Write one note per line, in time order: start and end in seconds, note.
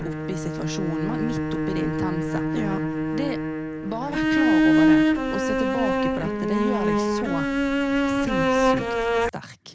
0.00 4.12 D#3
4.12 5.15 D#4
5.15 6.19 C4
6.22 7.25 G#3
7.25 8.28 C#4
8.28 8.77 C4
8.77 9.29 A#3